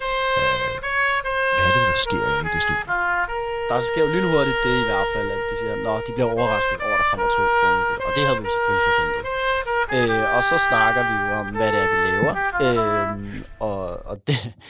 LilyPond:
\new Staff \with { instrumentName = "oboe" } { \time 4/4 \tempo 4 = 146 c''2 cis''4 c''4~ | c''4 ais'4 gis'4 f'4 | ais'1~ | ais'2.~ ais'8 c''8~ |
c''8 d''4 ais'2 c''8~ | c''8 ais'2 c''4 ais'8 | gis'8 g'2.~ g'8 | a'2 g'8 f'8 e'4 | }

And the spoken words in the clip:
Øh, hvad er det, der sker inde i det studie? Der sker jo lynhurtigt det i hvert fald, at de siger, nå, de bliver overrasket over, at der kommer to unge gutter. Og det havde vi jo selvfølgelig forventet. Øh, og så snakker vi jo om, hvad det er, vi laver. Øh, og, og det,